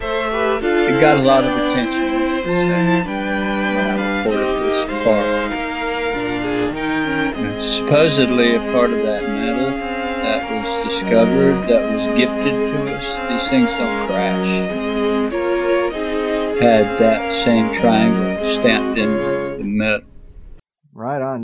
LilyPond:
<<
  \new Staff \with { instrumentName = "violin" } { \time 4/4 \tempo 4 = 98 e''4 f''4 g''2 | a''4 g''4. f''8 dis''4 | f''2. g''4 | dis''2. f''4~ |
f''2 dis''2~ | dis''4 f''2 dis''4~ | dis''4 cis''4 dis''4 f''4~ | f''4 dis''2 cis''4 | }
  \new Staff \with { instrumentName = "violin" } { \time 4/4 c''8 b'8 a'4 d''4 c''4~ | c''4 b'2 g'4 | c''4 ais'4. gis'8 ais'4 | gis'1~ |
gis'4 ais'2 gis'4~ | gis'2 ais'2 | gis'4 ais'4 gis'2 | ais'2 gis'8 fis'8 f'4 | }
  \new Staff \with { instrumentName = "viola" } { \time 4/4 a'8 g'8 f'8 e'8 d'4 e'4 | f'8 e'8 d'2 dis'4~ | dis'2 d'4 dis'8 cis'8 | c'2. cis'4~ |
cis'2. c'4~ | c'4 cis'2. | c'4 f'4 dis'4 cis'4~ | cis'2 c'4 gis4 | }
  \new Staff \with { instrumentName = "cello" } { \time 4/4 a4 d'8 c'8 b4 c'4 | f4 g2 c'8 ais8 | gis4 ais4 ais,4 dis4 | gis2. cis'4 |
c'4 ais4 fis4 gis4~ | gis4 cis'8 c'8 ais8 gis8 fis4 | gis4 ais4 c'4 cis'8 c'8 | ais8 gis8 fis4 gis4 cis4 | }
>>